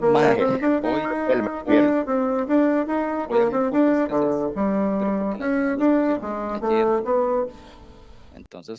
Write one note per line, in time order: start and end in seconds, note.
0.00 0.38 A#3
0.38 0.59 C4
0.61 0.81 D4
0.82 1.65 D#4
1.66 2.05 D4
2.05 2.47 C4
2.47 2.86 D4
2.86 3.28 D#4
3.30 3.51 A#3
3.51 3.71 C4
3.71 4.09 D4
4.09 4.50 D3
4.55 5.38 G3
5.38 5.78 C#4
5.78 6.19 D4
6.21 6.60 G#3
6.60 7.02 A3
7.04 7.46 B3